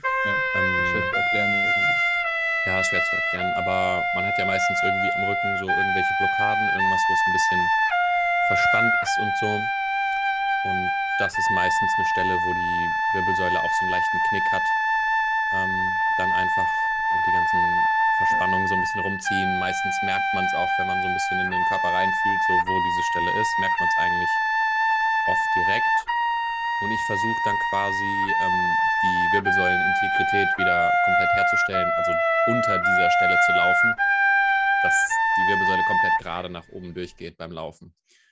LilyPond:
\new Staff \with { instrumentName = "trumpet" } { \time 4/4 \tempo 4 = 53 c''4 f''4 e''4 f''4~ | f''4 g''4 a''4 f''4 | g''2 a''2~ | a''1~ |
a''4 g''2 a''4 | ais''4 a''2 ais''4~ | ais''4 a''4 g''4 f''4 | e''4 f''4 g''4 a''4 | }